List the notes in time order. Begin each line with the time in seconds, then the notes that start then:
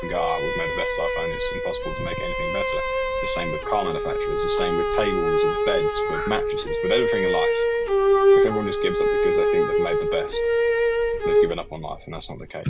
0.00 B4
1.82 C5
3.62 G#4
6.66 A#4
7.87 G4
8.48 G#4
10.32 A#4
11.20 G#4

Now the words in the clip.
and go ah we've made the best iphone. It's impossible to make anything better. The same with car manufacturers. The same with tables with beds with mattresses with everything in life. If everyone just gives up because they think they've made the best they've given up on life, and that's not the case.